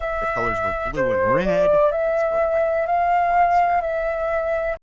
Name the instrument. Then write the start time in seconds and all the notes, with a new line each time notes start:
flute
0.00 E5
0.95 C5
1.43 D5
1.91 E5
2.86 F5
3.81 E5